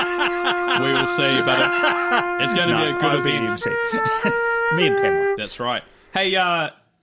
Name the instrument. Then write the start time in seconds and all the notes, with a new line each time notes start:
trumpet
0.00 F4
3.61 A#4
3.90 A4
4.22 A#4
4.80 G4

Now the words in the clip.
We will see, but it's going to no, be a good I'll event. the MC. Me and Pamela. That's right. Hey, uh,